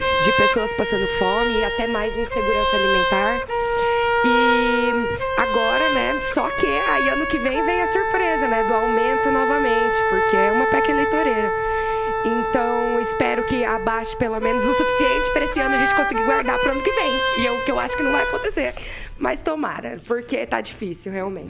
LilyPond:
\new Staff \with { instrumentName = "oboe" } { \time 4/4 \tempo 4 = 104 c''4 ais'2. | c''2 ais'2~ | ais'4 c''2 cis''4~ | cis''4 a'2.~ |
a'1~ | a'1~ | a'4 b'2 g'4 | a'8 b'8 c''2 b'4 | }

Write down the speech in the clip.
de pessoas passando fome e até mais insegurança alimentar. E agora, né, só que aí ano que vem vem a surpresa, né, do aumento novamente, porque é uma PEC eleitoreira. Então, espero que abaixe pelo menos o suficiente para esse ano a gente conseguir guardar para o ano que vem. E é o que eu acho que não vai acontecer. Mas tomara, porque tá difícil, realmente.